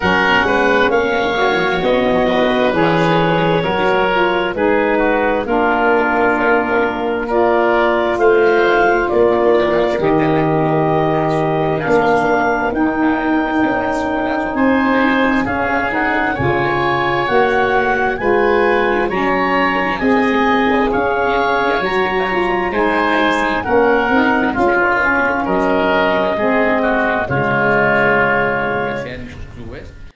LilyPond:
<<
  \new Staff \with { instrumentName = "clarinet" } { \time 4/4 \tempo 4 = 66 fis''4 f''4 dis''4 cis''4~ | cis''4 b'4 ais'2 | d''4 f''4 d''4 dis''4~ | dis''4 f''4 g''2 |
gis''4 f''8 fis''8 gis''4 fis''4 | gis''4 ais''4 gis''4 f''4 | ais''4 gis''4 fis''4 f''4 | dis''2 cis''2 | }
  \new Staff \with { instrumentName = "oboe" } { \time 4/4 ais'8 b'8 cis''4. b'4. | ais'4 gis'8 fis'8 f'2 | ais'4 c''4 ais'2~ | ais'1 |
c''4 gis'4 cis''2 | b'4 cis''4 dis''4 cis''4~ | cis''4 c''4 ais'4 f'4 | ais'4 gis'8 fis'8 f'2 | }
  \new Staff \with { instrumentName = "saxophone" } { \time 4/4 cis'4. fis'4. gis'4 | fis'8 f'8 dis'4 d'2 | f'2. g'4~ | g'4 d'4 dis'2~ |
dis'4 cis'8 dis'8 f'4 fis'4 | f'4 cis'4 gis'2 | fis'8 f'8 dis'4 cis'8 dis'8 f'8 cis'8~ | cis'4 c'4 gis2 | }
  \new Staff \with { instrumentName = "tuba" } { \time 4/4 fis8 gis8 ais4 b4 e4 | fis4 gis4 ais2~ | ais4 a4 ais4 dis4~ | dis4 ais4 dis'4 cis'4 |
c'4 cis'4 cis4 ais4 | gis4 fis4 c'4 cis'4 | fis4 gis4 ais8 c'8 cis'4 | fis4 gis4 cis2 | }
>>